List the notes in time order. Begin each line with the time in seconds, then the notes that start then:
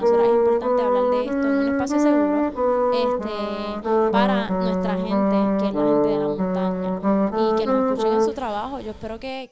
0.00 A#3
0.60 B3
1.24 C#4
1.87 D4
2.54 B3
3.18 G#3
3.83 A3
4.11 G3
4.48 F#3
5.08 G3
5.72 D3
6.37 F#3
7.01 G3
7.30 A3
7.65 C4
7.96 A3